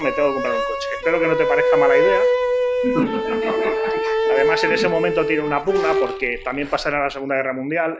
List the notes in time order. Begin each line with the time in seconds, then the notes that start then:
0.00 C#5
1.02 B4
3.05 A4
5.68 G4